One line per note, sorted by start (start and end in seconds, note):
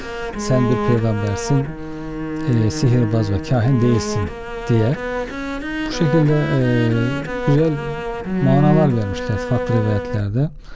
0.00 0.33 A#3
0.34 0.98 G#3
0.98 1.64 A#3
1.65 3.62 D#3
3.62 4.27 G#3
4.27 4.93 A#3
4.95 5.27 B3
5.30 5.61 C#4
5.61 5.92 D#4
5.92 6.25 B3
6.29 6.61 E4
6.61 6.91 D#4
6.91 7.24 C#4
7.25 7.58 B3
7.58 8.24 A#3
8.24 8.90 F#3
8.90 10.20 B3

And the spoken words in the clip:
sen bir peygambersin e, sihirbaz ve kahin değilsin diye bu şekilde e, güzel manalar vermişler farklı rivayetlerde.